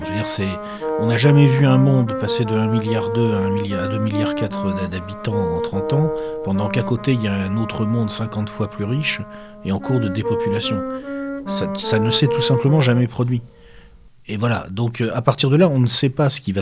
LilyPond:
\new Staff \with { instrumentName = "bassoon" } { \time 4/4 \tempo 4 = 147 dis'4 gis4 dis4 ais4 | g4 c'8 ais8 a4 ais4~ | ais4 c'4 d'4 g4 | gis4 ais4 dis2 |
g4 gis2.~ | gis1 | cis'4 ais4 c'4 cis'4 | g4 a4 ais4 f4 | }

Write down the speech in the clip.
Je veux dire, c'est, on n'a jamais vu un monde passer de 1 milliard 2 à 1 milliard, à 2 milliards 4 d'habitants en 30 ans, pendant qu'à côté il y a un autre monde 50 fois plus riche et en cours de dépopulation. Ça, ça ne s'est tout simplement jamais produit. Et voilà, donc euh, à partir de là, on ne sait pas ce qui va